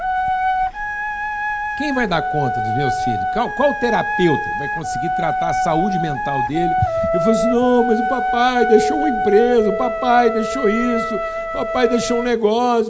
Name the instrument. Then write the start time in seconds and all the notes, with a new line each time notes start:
flute
0.00 F#5
0.73 G#5
2.09 F#5
3.43 G#5
4.81 F#5
6.14 G#5
6.52 F#5
6.86 E5
7.53 F#5
9.56 E5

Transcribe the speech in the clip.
Quem vai dar conta dos meus filhos? Qual, qual terapeuta que vai conseguir tratar a saúde mental dele? Eu falei assim: não, mas o papai deixou uma empresa, o papai deixou isso, o papai deixou um negócio,